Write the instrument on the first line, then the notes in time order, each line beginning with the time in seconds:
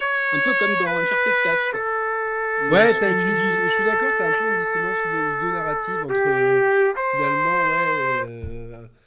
trumpet
0.00 C#5
0.85 B4
1.73 A4
6.08 G4
6.96 C5